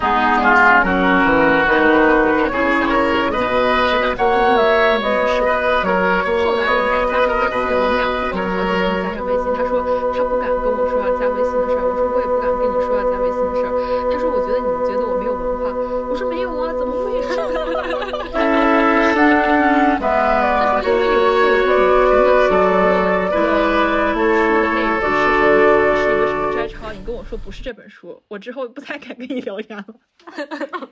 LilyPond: <<
  \new Staff \with { instrumentName = "flute" } { \time 4/4 \tempo 4 = 72 gis'4 ais'4 b'4 cis''4 | dis''4 fis''8 e''8 dis''4 cis''4 | dis''2 cis''4 dis''4~ | dis''1~ |
dis''1~ | dis''2 e''4 fis''4 | e''8 d''8 cis''4 d''2~ | d''4 cis''4 d''2 | }
  \new Staff \with { instrumentName = "oboe" } { \time 4/4 dis'8 f'8 fis'2 gis'8 ais'8 | b'4 cis''4. b'8 ais'8 cis''8~ | cis''8 b'16 ais'16 b'4 ais'4 b'4~ | b'1~ |
b'1~ | b'2 a'2 | b'4 cis''4. b'8 a'4 | b'4 a'2. | }
  \new Staff \with { instrumentName = "clarinet" } { \time 4/4 b4 cis'4 dis'4 e'4 | fis'1~ | fis'1~ | fis'1~ |
fis'1~ | fis'2 e'4 d'8 cis'8 | b4 fis'2. | e'2 fis'2 | }
  \new Staff \with { instrumentName = "bassoon" } { \time 4/4 gis4 fis8 e8 dis4 cis4 | b,4 ais4 b4 fis8 ais8 | b4 b,4 fis4 b4~ | b1~ |
b1~ | b2 cis'4 d'4 | gis4 ais4 b4 fis4 | gis4 a4 d2 | }
>>